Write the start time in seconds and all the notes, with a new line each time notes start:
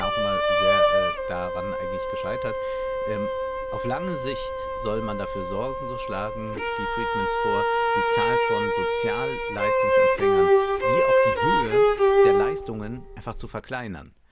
0.00 D5
1.16 C5
6.58 A#4
9.58 C5
10.19 G4
10.80 C5
11.36 A#4
11.70 G#4
11.98 G4